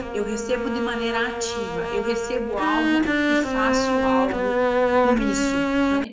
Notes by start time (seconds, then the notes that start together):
0.00 A#3
2.59 D#4
3.06 D4
3.43 C4
4.31 B3
5.17 C#4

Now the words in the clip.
Eu recebo de maneira ativa. Eu recebo algo e faço algo com isso. Né?